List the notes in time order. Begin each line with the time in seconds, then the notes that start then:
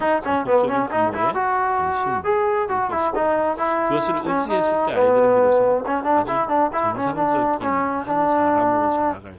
0.00 D#4
0.24 C#4
0.46 B3
0.67 C#4
0.91 D#4
1.13 E4
1.34 F#4
2.24 G#4
2.68 F#4
2.91 E4
3.15 D#4
3.57 E4
4.26 C#4
4.48 D#4
4.95 B3
5.86 C#4
6.03 D4
6.27 E4
6.48 D4
6.72 E4
6.95 C#4
7.15 D4
7.61 C#4
8.06 D4